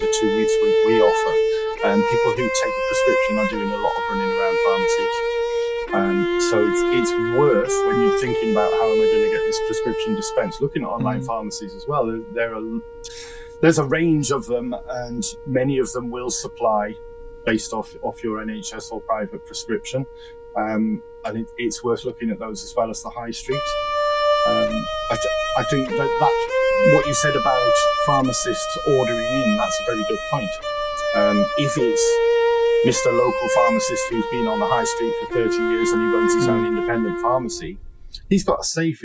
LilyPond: \new Staff \with { instrumentName = "violin" } { \time 4/4 \tempo 4 = 51 a'4. ais'8 c''4 ais'4~ | ais'4 f'4. g'8 a'4~ | a'4 ais'2.~ | ais'1~ |
ais'1 | d''4 dis''4 ais'8 c''8 d''4 | dis''2 d''4 ais'4 | c''4 ais'4 f'2 | }